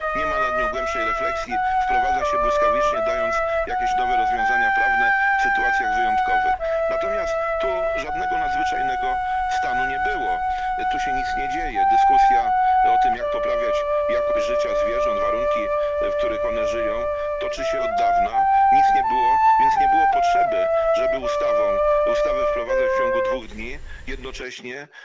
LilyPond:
\new Staff \with { instrumentName = "flute" } { \time 4/4 \tempo 4 = 82 dis''4 e''4 fis''4 d''4 | e''4 fis''4 g''2 | fis''4 e''2 fis''4~ | fis''1 |
g''4 fis''4 d''2~ | d''1 | e''8 f''8 g''4 a''4 g''8 f''8 | e''4 d''2 c''4 | }